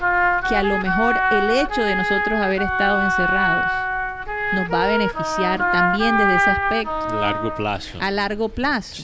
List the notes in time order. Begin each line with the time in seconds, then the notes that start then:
0.00 F4
0.41 F#4
0.62 G#4
0.85 F#4
1.69 G#4
2.56 F#4
4.26 G#4
4.69 A#4
5.14 D#4
5.58 F4
5.98 G4
6.83 D#4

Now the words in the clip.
que a lo mejor el hecho de nosotros haber estado encerrados nos va a beneficiar también desde ese aspecto. Largo plazo. A largo plazo.